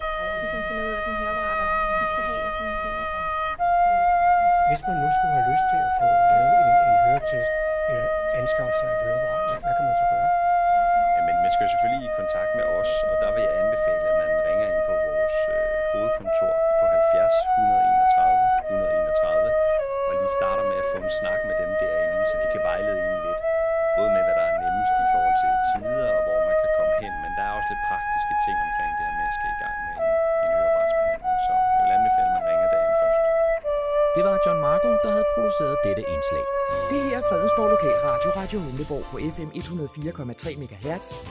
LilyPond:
\new Staff \with { instrumentName = "flute" } { \time 4/4 \tempo 4 = 50 dis''2. f''4 | fis''4 f''4 dis''2 | f''2 dis''2~ | dis''4. e''4 fis''4 dis''8~ |
dis''8 cis''4 dis''2 e''8~ | e''8 fis''4 dis''4 gis''4.~ | gis''4 e''4 fis''4 e''4 | d''2 cis''4 d''4 | }